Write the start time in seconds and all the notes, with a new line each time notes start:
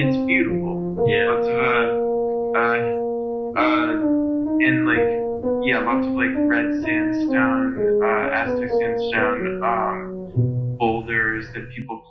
0.00 C4
0.49 F3
0.96 A#3
3.57 D#4
4.01 D4
4.45 D#4
4.95 A#3
5.42 B3
5.89 C4
6.35 D4
6.82 D#4
7.28 C4
7.76 G#3
8.22 C#4
8.45 B3
8.69 A#3
9.17 B3
9.38 F#3
10.35 B2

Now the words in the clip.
it's beautiful. Yeah, Lots of uh, uh, uh, and like yeah, lots of like red sandstone, uh, Aztec sandstone, um, boulders that people